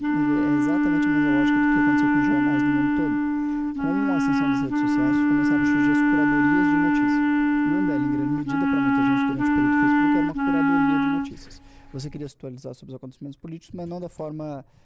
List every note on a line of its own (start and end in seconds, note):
0.00 3.75 D4
3.75 4.68 C#4
4.68 8.43 D4
8.44 9.37 C#4
9.37 10.30 D4
10.34 11.28 C#4